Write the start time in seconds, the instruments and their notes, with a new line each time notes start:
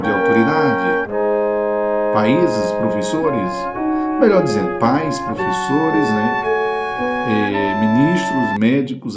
0.00 tuba A#3, trombone C#4, horn A#4, trumpet G5
1.05 tuba G#3, trombone D#4, horn C5, trumpet G#5
3.21 tuba C#4, trombone F4, horn C#5
3.74 tuba D#4, trombone F#4
4.31 tuba F4, trombone G#4
4.81 tuba C#4, trombone F4
5.36 tuba F#3, trombone F#4, trumpet A5
5.90 tuba G#3
6.42 tuba A3, trumpet G#5
6.98 tuba B3
7.50 tuba C#4, trombone E4, trumpet A5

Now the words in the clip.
de autoridade. Países, professores, melhor dizendo, pais, professores, né? É, ministros, médicos,